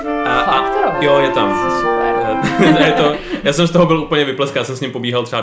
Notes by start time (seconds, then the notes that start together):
0.00 D4 A4 F5
0.06 D5
0.48 E4 G4 G5
0.71 C5
0.91 F4 A5
1.12 E4
1.35 D4 D5
1.60 C4
1.81 A#3 G5
2.22 C4 E4 C5
2.48 F5
2.67 F3 A4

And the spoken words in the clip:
A, Fakt jo? Jo, je tam. To je super. je to, já jsem z toho byl úplně vypleskal, já jsem s ním pobíhal třeba